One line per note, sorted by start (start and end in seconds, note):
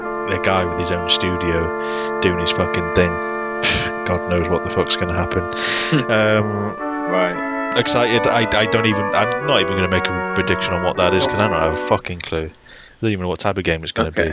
0.00 6.78 D3
0.00 6.78 A3
0.00 6.78 F4
0.00 7.33 D5
6.78 7.29 D4
6.78 7.30 F#4
6.78 8.08 A4
7.29 7.82 C#4
7.29 7.83 E4
7.29 7.82 E5
7.82 8.62 D4
7.82 8.10 D4
7.82 8.34 F#5
8.08 8.37 B3
8.08 8.33 D5
8.33 8.62 G#3
8.33 8.59 B4
8.33 8.90 E5
8.59 8.88 A#3
8.59 8.88 C#4
8.59 9.11 C#5
8.88 9.40 B3
8.88 9.14 D4
8.88 9.40 D5
9.13 9.39 F#4
9.13 9.90 B4
9.39 9.92 E3
9.39 9.91 G4
9.39 10.97 C#5
9.90 10.96 F#3
9.90 10.43 F#4
9.90 10.94 A#4
10.44 10.95 E4
10.94 12.01 B2
10.94 12.00 D4
10.94 11.98 F#4
10.94 12.04 B4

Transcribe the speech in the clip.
the guy with his own studio doing his fucking thing. God knows what the fuck's going to happen. um, Right. excited. I, I don't even. I'm not even going to make a prediction on what that is Nope. because I don't have a fucking clue. I don't even know what type of game it's going to Okay.